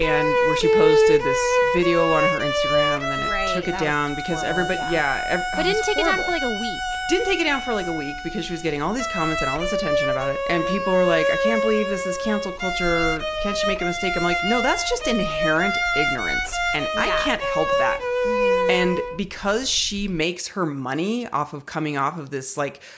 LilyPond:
\new Staff \with { instrumentName = "violin" } { \time 4/4 \tempo 4 = 100 b'4 a'4 b'4 cis''4 | d''4 e''4 fis''2~ | fis''1~ | fis''2. e''4 |
d''4 cis''2.~ | cis''4 f''4 dis''4 f''4~ | f''4 dis''4 f''4 fis''8 f''8 | dis''4 cis''4 b'2 | }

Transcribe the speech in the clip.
And where she posted this video on her Instagram, and then it Right, took it down because horrible, everybody, yeah. yeah, ev- But it didn't was take it down for like a week. didn't take it down for like a week because she was getting all these comments and all this attention about it. And people were like, I can't believe this is cancel culture. Can't she make a mistake? I'm like, no, that's just inherent ignorance. And I can't help that. Mm-hmm. And because she makes her money off of coming off of this like